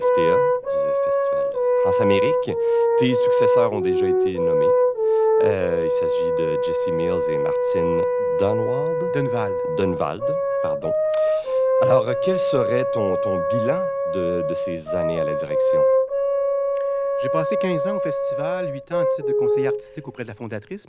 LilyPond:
\new Staff \with { instrumentName = "horn" } { \time 4/4 \tempo 4 = 97 b'4 cis''4. b'4. | ais'4 b'4 fis'4 b'4 | a'4 b'2.~ | b'1~ |
b'8 cis''4 dis''4 c''4 cis''8~ | cis''1 | dis''8 cis''8 c''4 cis''2~ | cis''2~ cis''8 c''8 gis'4 | }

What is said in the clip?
FTA, du Festival Transamérique. Tes successeurs ont déjà été nommés. Euh, il s'agit de Jesse Mills et Martine Dunwald. Dunwald. Dunwald, pardon. Alors, quel serait ton, ton bilan de, de ces années à la direction? J'ai passé 15 ans au festival, 8 ans en titre de conseiller artistique auprès de la fondatrice,